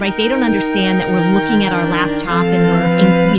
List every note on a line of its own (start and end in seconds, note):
0.00 1.13 D#4
0.00 1.70 D#4
0.00 2.26 A#4
0.00 2.24 G5
1.13 2.25 D#3
1.70 2.26 D4
2.24 3.38 F3
2.24 3.38 C4
2.24 2.81 A4
2.24 3.37 F5
2.81 3.38 B4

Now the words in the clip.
right? They don't understand that we're looking at our laptop and we're, in, you